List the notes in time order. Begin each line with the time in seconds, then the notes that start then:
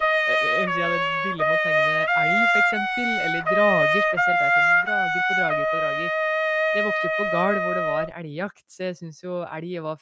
0.00 D#5
0.66 C#5
1.39 D#5
2.07 F5
2.73 F#5
3.45 D#5
4.16 F5
4.86 F#5
5.49 D#5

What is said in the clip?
eh, jeg hadde dille med å tegne elg, eksempel, eller drager, spesielt da jeg tenkte drager på drager på drager. Jeg vokste jo på gard hvor det var elgjakt, så jeg syns jo elg var